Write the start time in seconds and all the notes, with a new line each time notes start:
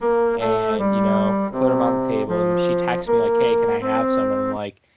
0.00 A#3
0.40 A3
0.78 G3
1.51 C3
2.28 F3
3.06 A#3
3.80 C4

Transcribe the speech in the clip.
And you know, put them on the table. And she texts me like, "Hey, can I have some?" And I'm like,